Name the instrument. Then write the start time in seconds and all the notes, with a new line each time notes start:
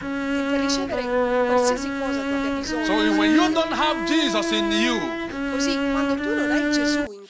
cello
0.01 C#4
0.91 B3
1.76 C#4
2.66 D#4
3.52 E4
5.31 C#4
6.18 D4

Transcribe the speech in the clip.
di- per ricevere qualsiasi cosa tu abbia bisogno. So when you don't have Jesus in you, Così quando tu non hai Gesù in